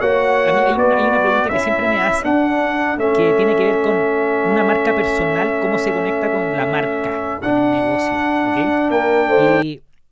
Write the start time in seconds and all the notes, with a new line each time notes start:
0.00 A#3 F#4 C#5 F#5
0.75 B3 B4 D5
1.48 C#4 E4 A4 E5
2.22 D4 F#5
2.96 A3 C#4 E5
7.42 D4 F#5
8.90 A#3 A#4 G5
9.26 A3 C5